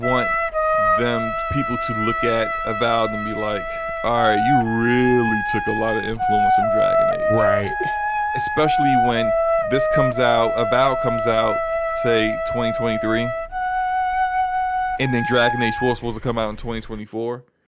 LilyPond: \new Staff \with { instrumentName = "flute" } { \time 4/4 \tempo 4 = 120 e''4 dis''4 e''2~ | e''1~ | e''16 fis''4 gis''2~ gis''8.~ | gis''16 fis''4 e''4 dis''4 gis''8.~ |
gis''4~ gis''16 fis''4 e''4 dis''8.~ | dis''16 e''2.~ e''8.~ | e''2. fis''4~ | fis''2 gis''2 | }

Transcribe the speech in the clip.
want them people to look at Avowed and be like all right you really took a lot of influence from Dragon Age. Right. especially when this comes out Avowed comes out say 2023 and then Dragon Age 4 is supposed to come out in 2024